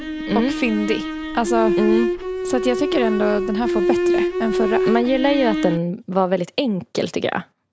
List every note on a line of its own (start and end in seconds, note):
0.00 1.43 D#4
1.44 2.15 F4
2.20 3.62 F#4
3.62 4.30 F4
4.30 5.01 F#4
5.05 5.77 D#4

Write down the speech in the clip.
jag. Mm. Och fyndig. Alltså, Mm. så att jag tycker ändå den här får bättre än förra. Man gillar ju att den var väldigt enkel tycker jag.